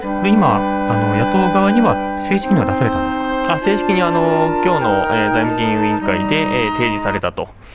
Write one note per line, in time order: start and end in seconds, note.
0.00 2.42 G3
0.00 2.41 D4
0.00 2.40 B4
0.00 3.60 G5
2.41 3.61 C4
2.41 3.60 D#4
2.41 4.21 C5
3.60 4.80 D4
3.60 4.79 F4
3.60 4.80 A5
4.21 6.00 A#4
4.79 7.19 D#4
4.79 6.00 D#4
4.79 5.40 G5
5.40 6.00 A5
6.00 6.59 G3
6.00 7.20 D#5
6.00 7.20 A#5
6.61 7.20 G#3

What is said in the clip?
これ今、あの野党側には正式には出されたんですか？あ正式にあの今日の、えー、財務金融委員会で、えー、提示されたと